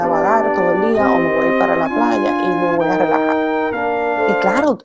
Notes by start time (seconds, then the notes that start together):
0.00 B3 D4 G4 D5
0.93 C4 D#5
1.85 D4 F4 G#5
2.78 D#4 A#4 G5
3.71 A#3 D4 F5
4.15 A3 C5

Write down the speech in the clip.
a vagar todo el día o me voy a ir para la playa y me voy a relajar. Y claro,